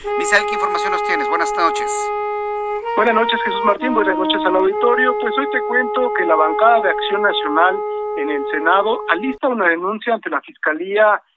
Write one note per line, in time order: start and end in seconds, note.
0.03 2.81 G#4
2.81 3.75 A#4
3.76 4.67 D#4
4.67 9.35 G#4